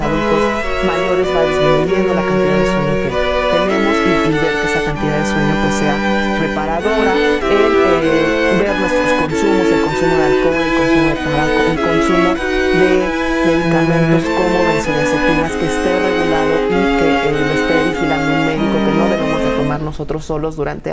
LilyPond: <<
  \new Staff \with { instrumentName = "violin" } { \time 4/4 \tempo 4 = 97 e''2 d''4 cis''4~ | cis''4 d''4 e''4 fis''4 | g''2. fis''4 | e''4 fis''4 gis''4 a''4~ |
a''4 gis''4 fis''4 e''4 | fis''4 gis''2 a''4 | gis''4 fis''2 f''4 | fis''4 f''4 dis''2 | }
  \new Staff \with { instrumentName = "violin" } { \time 4/4 b'4 cis''4 b'4 ais'4~ | ais'4 b'4 a'2 | b'2. a'4 | g'4 c''4 b'4 a'4 |
b'2~ b'8 a'8 gis'8 cis''8 | b'2. c''4 | b'4 gis'2.~ | gis'2 ais'4 c''4 | }
  \new Staff \with { instrumentName = "viola" } { \time 4/4 gis'4 fis'2.~ | fis'2 e'4 d'4~ | d'2. c'8 d'8 | e'2 d'4 e'4 |
fis'4 e'4 dis'4 e'4 | fis'4 e'2. | d'4 dis'2 cis'4 | dis'4 cis'2 c'4 | }
  \new Staff \with { instrumentName = "cello" } { \time 4/4 gis4 ais4 b4 fis4~ | fis4 b4 cis'4 d'4 | g2. a8 b8 | c'8 b8 a4 b4 cis'4 |
dis'4 e'4 b4 cis'4 | dis'4 e'4 e4 a4 | b4 c'2 cis'4 | c'4 cis'4 g4 a4 | }
>>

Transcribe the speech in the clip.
adultos mayores va disminuyendo la cantidad de sueño que tenemos y, ver que esa cantidad de sueño pues sea reparadora, el eh, ver nuestros consumos, el consumo de alcohol, el consumo de tabaco, el consumo de medicamentos como benzodiazepinas, que esté regulado y que eh, lo esté vigilando un médico, que no debemos de tomar nosotros solos durante